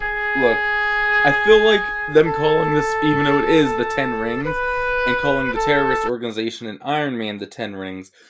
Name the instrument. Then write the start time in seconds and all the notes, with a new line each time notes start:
oboe
0.00 G#4
2.24 A4
4.44 B4
5.55 A4